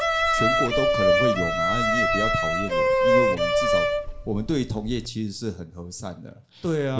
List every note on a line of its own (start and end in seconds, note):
0.00 0.67 E5
0.70 1.35 D5
1.35 2.69 E5
2.69 3.36 C5
3.37 4.04 D5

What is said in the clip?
全国都可能会有嘛。啊，你也不要讨厌我，因为我们至少。我们对同业其实是很和善的，对啊。